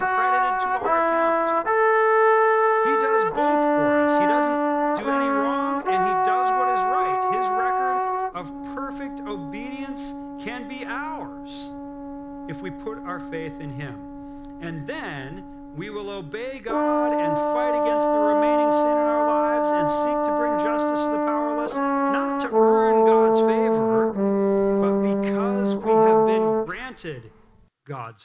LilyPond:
\new Staff \with { instrumentName = "trombone" } { \time 4/4 \tempo 4 = 72 fis'4 e'4 a'2 | d'2 cis'4 fis'4~ | fis'2 cis'2~ | cis'1~ |
cis'1 | d'1~ | d'2 cis'4 a4~ | a4 g2 a4 | }